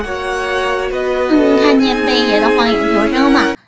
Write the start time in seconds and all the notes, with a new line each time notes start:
0.00 A#3 F#4 C#5 F#5
0.90 B3 B4 D#5
1.37 A4
1.78 C4 D#4 G#4 G#5
2.65 C#4 E4 E5
3.11 A#4 F#5